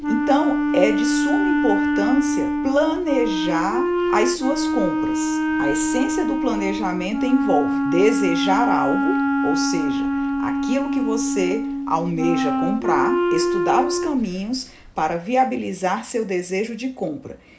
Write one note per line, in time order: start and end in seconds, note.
0.00 3.02 D4
3.02 3.69 D#4
3.69 4.37 F4
4.38 7.07 D#4
7.08 12.14 C#4
12.14 12.81 C4
12.81 14.15 F4